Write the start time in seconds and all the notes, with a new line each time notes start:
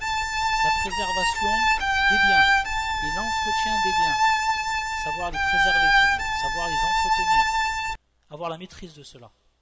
0.00 A5
0.90 A#5
1.34 A5
1.79 G5
2.64 A5
5.33 G5
6.18 A5